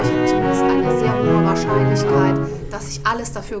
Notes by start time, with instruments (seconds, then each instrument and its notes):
0.00 double bass B2, viola D#4, flute F#4 B4
0.40 double bass F#3, viola C#4, flute A#4
0.82 double bass D#3, viola B3, flute B4
1.04 double bass B2
1.22 double bass E3, flute E4 G#4
1.65 double bass C3, viola G#3, flute D#4
2.02 flute F#4
2.09 double bass C#3, flute C#4 E4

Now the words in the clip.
ich habe zumindest eine sehr hohe Wahrscheinlichkeit, dass ich alles dafür